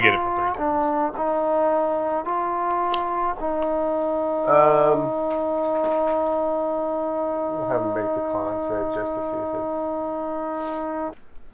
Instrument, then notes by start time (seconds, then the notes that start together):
trombone
0.00 F4
0.57 D4
1.17 D#4
2.25 F4
3.39 D#4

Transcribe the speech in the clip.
get it for three turns. Um, we'll have him make the con save just to see if it's.